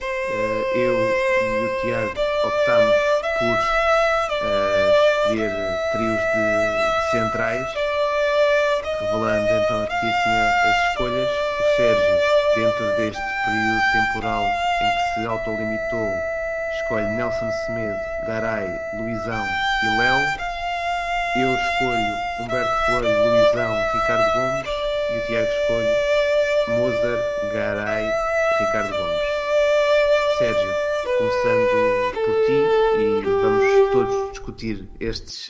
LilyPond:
\new Staff \with { instrumentName = "violin" } { \time 4/4 \tempo 4 = 56 c''2 d''4 e''4 | d''4 e''2~ e''16 d''8.~ | d''16 dis''4 f''4 d''4.~ d''16~ | d''16 g''4 f''4 e''4.~ e''16~ |
e''2 g''4 f''4~ | f''4 e''8 d''8 e''4 d''4~ | d''2 e''4 d''4~ | d''4 b'4 a'4 g'4 | }